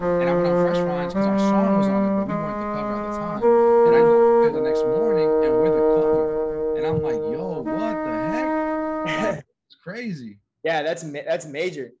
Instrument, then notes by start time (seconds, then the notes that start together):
bassoon
0.00 F3
1.13 G3
2.27 G#3
3.40 A#3
4.51 D#3
7.64 D#4